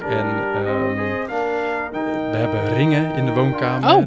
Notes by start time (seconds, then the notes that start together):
0.00 G3 D4 G4 A#4
0.64 C4 D#5
0.96 G#4 C5
1.28 A#3 D4 A#4 F5
1.91 D#4 G5
2.55 D#3
3.19 D#4
3.51 D4 F4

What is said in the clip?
En we hebben ringen in de woonkamer, Oh.